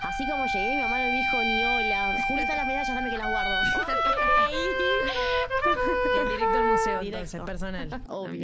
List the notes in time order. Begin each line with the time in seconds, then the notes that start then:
0.00 G5
3.21 F#5
3.87 E5
4.16 D5
4.52 C5
5.14 B4
5.50 C5
5.61 D5
5.76 B4
6.39 A4